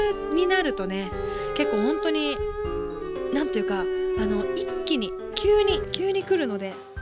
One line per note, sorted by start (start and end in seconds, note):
0.04 1.01 G4
1.01 3.01 G#4
3.01 5.30 F#4
5.33 5.83 G#4